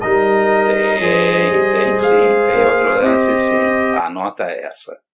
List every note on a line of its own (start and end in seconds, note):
0.00 1.00 G3
0.00 1.00 D#4
0.00 1.01 A#4
0.00 2.00 D#5
1.00 1.49 F3
1.00 3.00 G#4
1.00 4.00 C5
1.49 1.99 G3
2.00 2.50 G#3
2.00 3.02 F5
2.53 3.01 A#3
3.01 4.00 C4
3.01 4.00 G4
3.01 4.00 D#5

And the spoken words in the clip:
Tem, tem sim, tem outro lance sim. Anota essa.